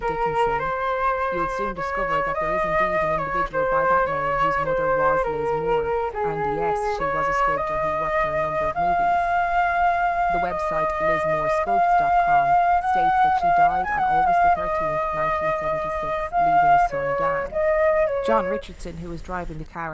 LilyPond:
\new Staff \with { instrumentName = "flute" } { \time 4/4 \tempo 4 = 103 ais'4 c''2 cis''4 | dis''4. cis''8 c''4 cis''4 | c''4 ais'4. gis'4. | cis''4 dis''2 f''4~ |
f''2 dis''2 | f''2 fis''4 f''8 fis''16 gis''16 | fis''8 f''8 dis''2. | f''4 cis''4 dis''4 cis''4 | }